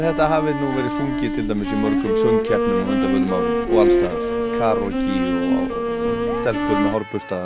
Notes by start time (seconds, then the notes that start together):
0.01 D4
1.63 C#4
2.05 A3
2.46 A#3
2.85 C4
3.28 A#3
3.67 F3
4.10 A#3
4.91 C4
5.69 A#3
6.53 D4